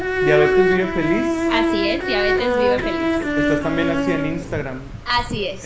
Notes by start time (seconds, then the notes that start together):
0.00 F#4
0.79 E4
2.01 F#4
2.38 B3
2.81 E4
3.23 D4
3.61 C#4